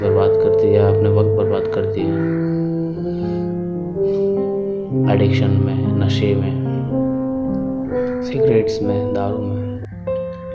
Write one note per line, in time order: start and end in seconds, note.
0.01 1.97 A3
1.97 2.95 E3
2.96 3.93 F3
3.93 4.90 G3
4.90 6.86 C3
6.89 7.87 C4
7.90 8.35 B3
8.35 8.82 A3
8.82 9.80 B3